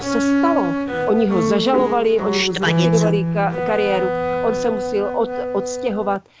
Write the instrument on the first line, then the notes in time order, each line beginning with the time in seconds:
double bass
0.00 C#4
0.87 B3
1.29 A3
1.76 G#3
2.19 F#3
2.65 E3
3.52 B3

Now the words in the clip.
se stalo? Hmm. Oni ho zažalovali, oni mu zlikvidovali ka- kariéru, on se musel od, odstěhovat